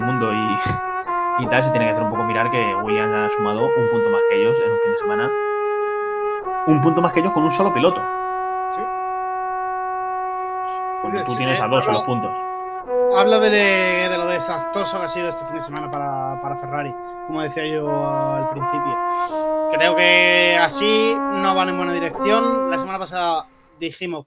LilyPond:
\new Staff \with { instrumentName = "trombone" } { \time 4/4 \tempo 4 = 84 fis'4. f'8 dis'4 f'4 | gis'4 ais'2 gis'4~ | gis'4 fis'4 f'4 fis'4~ | fis'1~ |
fis'2 b4 e'4~ | e'2 f'2~ | f'4 dis'4 f'4 dis'4~ | dis'4 cis'2 c'4 | }